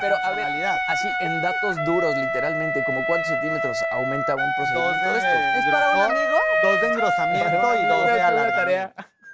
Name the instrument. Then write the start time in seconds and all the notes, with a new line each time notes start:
trumpet
0.00 F#5
1.76 E5
4.37 F#5
5.23 G5
6.09 D#5
6.97 F5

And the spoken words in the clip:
pero a ver, así en datos duros, literalmente, como cuántos centímetros aumenta un Dos procedimiento de, de estos. ¿Es para un amigo? Dos de engrosamiento y dos de alargamiento.